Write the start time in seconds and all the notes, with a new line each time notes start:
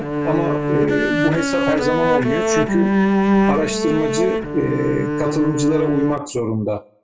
0.00 D3
0.88 D4
1.34 C#4
1.78 B3
2.23 A3
2.67 G3
3.54 A3
4.42 D3